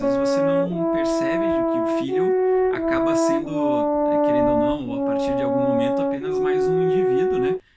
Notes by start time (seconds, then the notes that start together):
0.00 C#4
0.70 E4
2.08 F#4
2.74 E4
3.44 D4
4.85 C#4
6.20 F#4